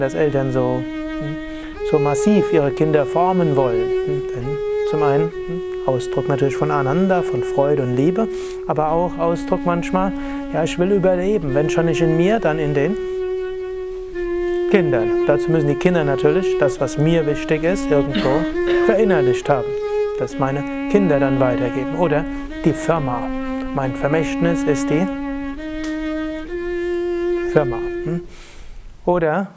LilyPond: \new Staff \with { instrumentName = "viola" } { \time 4/4 \tempo 4 = 68 dis'2 gis'4 fis'4~ | fis'4 gis'4 fis'2~ | fis'2 cis'2~ | cis'4 f'4 fis'2 |
f'2 fis'4 dis'4 | cis'8 dis'8 f'8 fis'8 gis'4 cis'4~ | cis'4. dis'8 c'4 cis'4~ | cis'4 dis'4 f'2 | }